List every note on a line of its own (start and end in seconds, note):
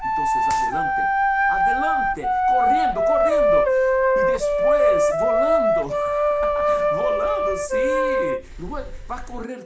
0.00 0.70 A5
0.70 2.17 G5
2.20 2.93 F#5
2.94 3.30 E5
3.30 3.64 D5
3.64 4.37 C5
4.39 5.11 D5
5.11 5.84 E5
5.88 7.69 D5
7.69 8.42 C5